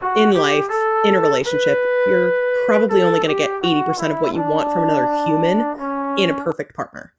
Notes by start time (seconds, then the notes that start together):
0.01 F#4
0.35 G4
0.69 A4
1.45 B4
2.88 A4
3.27 G4
3.62 F#4
3.98 E4
4.35 D4
5.77 C#4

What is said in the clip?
In life in a relationship you're probably only going to get 80% of what you want from another human in a perfect partner.